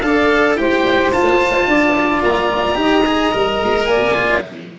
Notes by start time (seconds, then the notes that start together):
0.00 D4 A4 D5 F5
0.55 E4 G4 C5 G5
1.12 F4 A5
1.66 D4 D5
2.22 A#3 A#5
2.74 D#4 G4 D#5
3.05 G#4
3.31 G3 A#4
3.60 G#3
3.84 A#3 D5 G#5
4.14 F4